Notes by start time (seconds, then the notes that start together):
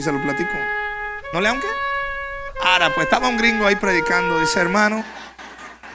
0.00 G#4
1.23 C#5
2.55 C5
3.18 G#4
3.82 A#4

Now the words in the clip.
se lo platico. ¿No le aunque? Ahora, pues estaba un gringo ahí predicando, dice hermano.